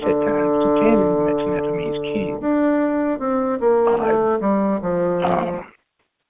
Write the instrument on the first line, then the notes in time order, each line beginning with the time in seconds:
bassoon
0.00 D3
2.40 D4
3.19 C4
3.60 A#3
3.99 A3
4.40 G3
4.81 F3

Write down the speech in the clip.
Setan, Sutan in metaneta means king. Uh, um,